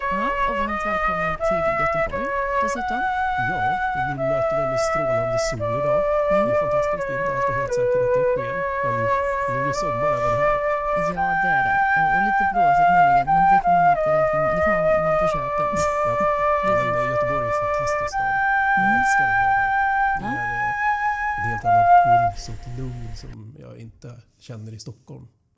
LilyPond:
\new Staff \with { instrumentName = "flute" } { \time 4/4 \tempo 4 = 86 cis''4 dis''4 e''4 cis''4 | fis''2 e''2 | d''2 cis''4 b'4 | cis''2 d''2 |
g''2 f''4 g''8 f''8 | dis''2 d''2~ | d''2 g''2~ | g''4 gis''2 f''4 | }